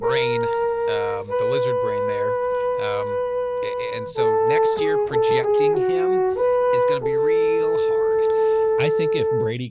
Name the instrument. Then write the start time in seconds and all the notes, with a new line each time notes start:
horn
0.01 A#4
1.28 B4
4.15 A4
4.76 G#4
5.12 A4
5.43 G#4
5.74 F#4
6.35 B4
7.01 A4